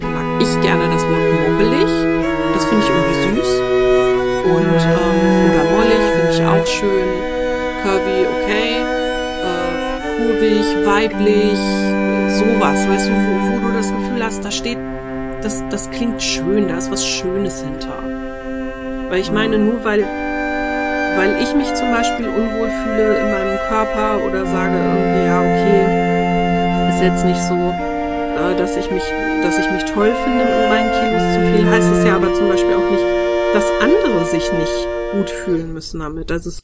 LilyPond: <<
  \new Staff \with { instrumentName = "violin" } { \time 4/4 \tempo 4 = 54 b'2 cis''4 dis''8. fis''16 | gis''2 fis''2~ | fis''2 g''2~ | g''4 e''2.~ |
e''2 g''4. f''8 | e''2 f''2~ | f''2 g''4 f''4~ | f''8 dis''8 d''2. | }
  \new Staff \with { instrumentName = "violin" } { \time 4/4 gis'2 ais'4 b'4~ | b'1~ | b'4 a'4 b'2~ | b'4 g'2.~ |
g'1~ | g'2 a'2~ | a'4 ais'2 c''4 | a'4 ais'2. | }
  \new Staff \with { instrumentName = "viola" } { \time 4/4 b4 e'2 fis'4 | e'2 dis'2~ | dis'4 d'2.~ | d'4 c'2.~ |
c'2 d'2 | c'1~ | c'4 d'4 dis'4 c'4 | f'1 | }
  \new Staff \with { instrumentName = "cello" } { \time 4/4 e2 dis8 cis8 b,4 | e8 fis8 gis8 e8 b2~ | b8 c'8 d'4 g2~ | g4 c2. |
c'2 b2 | c'2 f2~ | f4 ais4 dis'4 a4 | f4 ais2. | }
>>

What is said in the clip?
mag ich gerne das Wort moppelig. Das finde ich irgendwie süß. Und, hm. ähm, oder mollig finde ich auch schön. Curvy, okay. Äh, kurvig, weiblich, sowas, weißt du, wo, wo du das Gefühl hast, da steht, das, das klingt schön, da ist was Schönes hinter. Weil ich meine, mhm. nur weil, weil ich mich zum Beispiel unwohl fühle in meinem Körper oder sage irgendwie, ja, okay, ist jetzt nicht so, äh, dass ich mich, dass ich mich toll finde mit meinen Kilos zu viel, heißt es ja aber zum Beispiel auch nicht, dass andere sich nicht gut fühlen müssen damit. Also es